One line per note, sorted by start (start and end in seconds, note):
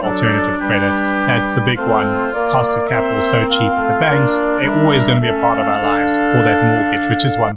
0.00 0.59 F#3
0.00 1.73 D4
0.00 0.59 A4
0.00 0.60 D5
0.59 1.76 G3
0.59 1.74 G4
0.59 1.75 B4
1.74 2.33 A3
1.74 2.33 C4
1.74 2.90 F4
1.74 2.32 C5
2.32 3.75 A#3
2.32 2.90 A#3
2.32 2.87 D5
2.87 4.05 C4
2.87 3.49 C5
2.87 3.44 E5
3.48 4.61 F4
3.48 4.06 F5
3.75 4.04 A3
4.06 4.61 A#3
4.06 5.22 D4
4.06 4.64 D5
4.61 5.19 G3
4.61 5.19 A#4
4.61 5.51 E5
5.19 5.77 A3
5.19 5.78 C#4
5.19 7.52 A4
5.51 7.52 F5
5.78 7.52 D3
5.78 7.51 D4